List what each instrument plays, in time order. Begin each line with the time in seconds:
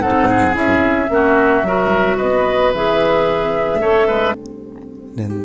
0.00 bassoon C4, clarinet D#4, oboe A4, flute F#5
0.28 oboe G#4
0.52 bassoon C#4, clarinet E4, flute E5
1.09 bassoon A#3, clarinet C#4, oboe F#4
1.62 bassoon F#3, clarinet F#4, oboe A#4
2.16 bassoon B3, oboe B4, flute D#5
2.73 bassoon E3, clarinet G#4, flute E5
3.80 bassoon A3, clarinet A4, oboe C#5
4.07 bassoon G#3, oboe B4